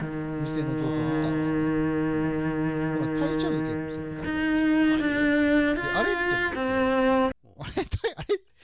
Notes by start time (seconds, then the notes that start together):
0.00 D#3
4.24 D#4
4.99 D4
5.76 F4
6.55 C4